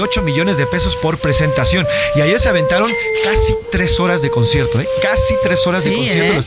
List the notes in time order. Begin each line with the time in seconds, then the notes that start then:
0.01 B4
1.19 C5
1.82 D5
2.39 C5
2.88 A#4
3.02 A4
3.64 A#4
4.82 C5
5.74 A#4
6.05 G#4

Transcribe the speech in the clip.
8 millones de pesos por presentación. Y ayer se aventaron casi tres horas de concierto, ¿eh? Casi tres horas de concierto ¿eh? los